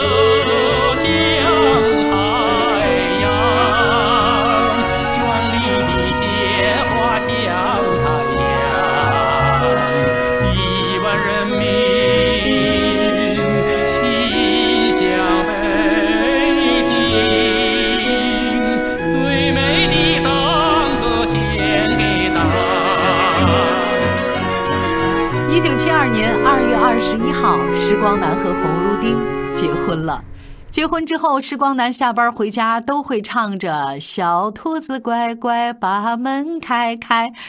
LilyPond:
<<
  \new Staff \with { instrumentName = "trumpet" } { \time 4/4 \tempo 4 = 64 e''2 fis''4 g''4 | fis''2 dis''2~ | dis''16 cis''4 fis''8 e''8 dis''4 cis''8.~ | cis''16 dis''2 e''4 fis''8.~ |
fis''16 gis''2 fis''4.~ fis''16~ | fis''16 gis''2~ gis''8. fis''4 | e''4 dis''4 cis''4 b'4~ | b'4 cis''8 b'8 a'4 gis'4 | }
  \new Staff \with { instrumentName = "violin" } { \time 4/4 cis''8 b'8 a'2 b'4 | cis''2 b'2~ | b'16 cis''2 b'4 ais'8.~ | ais'16 b'4 dis''4 cis''4 b'8.~ |
b'4~ b'16 cis''2 b'8.~ | b'1 | cis''4 b'4 ais'4 fis'4 | f'8 fis'8 gis'4. fis'4 f'8 | }
  \new Staff \with { instrumentName = "viola" } { \time 4/4 a'4 e'8 cis'8 d'2 | cis'2 fis'2~ | fis'1~ | fis'4~ fis'16 gis'2 fis'8.~ |
fis'16 e'2. dis'8.~ | dis'16 e'2~ e'8. fis'4~ | fis'2~ fis'8 e'8 dis'4 | d'4 cis'2. | }
  \new Staff \with { instrumentName = "tuba" } { \time 4/4 a8 b8 cis'8 a8 d'8 cis'8 b4 | ais2 b2~ | b16 ais2 b4 fis8.~ | fis16 b4 c'4 cis'4 dis'8.~ |
dis'16 e'8 dis'8 cis'8 b8 a4 b8.~ | b16 e4.~ e16 e'4 dis'4 | ais4 b4 fis4 b,4 | gis8 fis8 f4 fis4 cis4 | }
>>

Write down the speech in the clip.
向海洋，绚丽的鲜花向太阳。湾人民心向北京，最美的赞歌献给党。一九七二年二月二十一号，时光男和红如丁结婚了。结婚之后，时光男下班回家都会唱着小兔子乖乖把门开开，